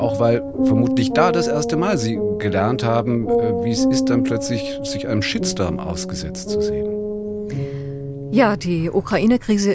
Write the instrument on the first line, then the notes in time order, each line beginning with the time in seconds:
tuba
0.00 C#4
0.57 C4
1.10 A#3
2.14 G#3
3.26 A#3
3.76 C4
4.26 C#4
5.38 F#3
6.45 G#3
7.51 C#3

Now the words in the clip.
auch, weil vermutlich da das erste Mal sie gelernt haben, äh, wie es ist, dann plötzlich sich einem Shitstorm ausgesetzt zu sehen. Ja, die Ukraine-Krise